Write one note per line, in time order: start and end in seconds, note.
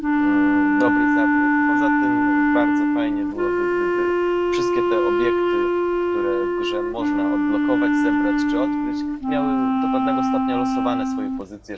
0.00 3.33 D4
3.35 6.96 F4
6.96 9.18 D4
9.19 11.41 C4